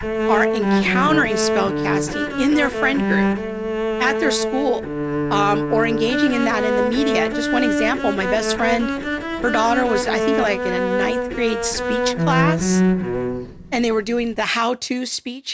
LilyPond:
\new Staff \with { instrumentName = "cello" } { \time 4/4 \tempo 4 = 143 a4. g8 fis8 d8 a4 | d4 d'8 cis'8 b8 a8 g4 | a2.~ a8 d8~ | d2~ d8 d'8 cis'8 b8~ |
b8 a4 d'4. cis'8 b8 | a8 b8 cis'8 d'8 e'8 d'8 cis'8 b8 | a4 b2 ais4 | b4 e4 fis4 b,4 | }